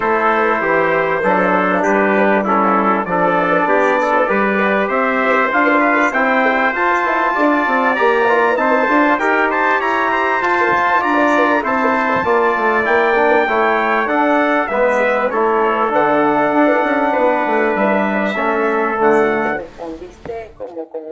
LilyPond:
<<
  \new Staff \with { instrumentName = "trumpet" } { \time 4/4 \tempo 4 = 98 c''2. b'4 | a'4 d''2. | e''4 f''4 g''4 a''4~ | a''4 ais''4 a''4 g''8 a''8 |
ais''4 a''4 ais''4 a''4~ | a''4 g''2 fis''4 | e''4 cis''4 fis''2~ | fis''4 e''2 fis''4 | }
  \new Staff \with { instrumentName = "trumpet" } { \time 4/4 a'4 g'4 a'4 g'4 | e'4 a'4 g'8 a'8 b'4 | c''4. b'8 c''2 | d''2 c''4 ais'8 c''8 |
cis''8 c''4. d''4 c''4 | d''2 cis''4 a'4 | b'4 a'2. | b'2 a'2 | }
  \new Staff \with { instrumentName = "trombone" } { \time 4/4 e'2 d'2 | cis'4 d'2 g'4~ | g'4 f'4 e'4 f'4~ | f'4 g'8 f'8 dis'8 f'8 g'4~ |
g'4 f'2 e'4 | f'4 e'8 d'8 e'4 d'4 | b4 e'4 d'2~ | d'2 cis'4 a4 | }
  \new Staff \with { instrumentName = "bassoon" } { \time 4/4 a4 e4 fis4 g4~ | g4 f4 b4 g4 | c'4 d'4 c'4 f'8 e'8 | d'8 c'8 ais4 c'8 d'8 dis'4 |
e'4 f'4 d'4 c'4 | ais8 a8 ais4 a4 d'4 | gis4 a4 d4 d'8 cis'8 | b8 a8 g4 a4 d4 | }
>>